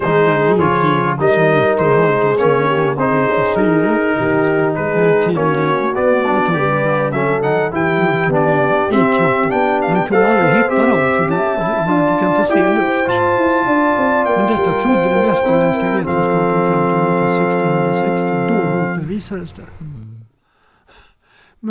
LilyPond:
<<
  \new Staff \with { instrumentName = "trumpet" } { \time 4/4 \tempo 4 = 101 c''4 cis''4 dis''4 c''4 | cis''4 c''4 ais'2 | b'4 cis''4 d''2 | e''8 fis''8 g''4 d''4 e''4 |
g''8 f''16 g''16 f''4 e''4 a''4~ | a''4 g''4 a''2 | g''2. f''4~ | f''1 | }
  \new Staff \with { instrumentName = "horn" } { \time 4/4 gis'2 ais'4. gis'8~ | gis'8 g'8 gis'2 g'4 | gis'4 fis'2 b'4 | a'4 g'2.~ |
g'4 c''2 e''4 | d''4. c''4. d''4~ | d''8 ais'8 c''4. ais'8 a'4~ | a'1 | }
  \new Staff \with { instrumentName = "trombone" } { \time 4/4 dis'4 f'4 dis'2 | cis'4 dis'2.~ | dis'4 cis'4 b8 d'8 g'4 | cis'8 dis'8 e'4 d'4 c'4 |
d'4 a'4 g'4. e'8 | f'4 g'4 f'2~ | f'2 e'4 c'4~ | c'1 | }
  \new Staff \with { instrumentName = "tuba" } { \time 4/4 gis4 f4 g4 gis4 | ais4 c'8 cis'8 dis'4 dis4 | gis4 ais4 b4 g4 | fis4 e4 b4 c'4 |
b4 a8 b8 c'4 cis'4 | d'4 e'4 f'8 e'8 d'8 c'8 | ais8 g8 c'8 ais8 c'4 f4~ | f1 | }
>>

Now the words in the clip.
på det där livgivande som luften hade som vi idag vet är syre ja, det. eh, till eh, atomerna och grunkorna i, i kroppen. Men han kunde aldrig hitta dem för du, jag menar, du kan inte se luft. Nej. Men detta trodde den västerländska vetenskapen fram till ungefär 1660. Då motbevisades det. Mm.